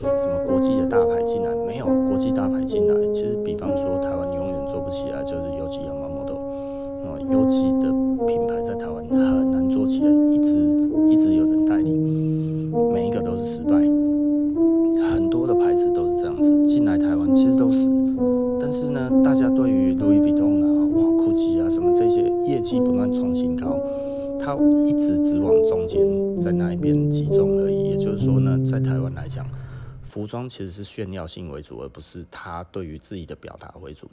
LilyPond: \new Staff \with { instrumentName = "tuba" } { \time 4/4 \tempo 4 = 66 cis'8 c'8 ais4 c'4 gis4 | cis'1 | c'4 ais4 c'4 d'4 | dis'4 dis4 ais4 d'4 |
e'4 f'4 d'4 c'4 | b4 c'4 d'4 e'4 | f'4 b4 cis'4 d'4 | a8 g8 f8 d8 g4 c4 | }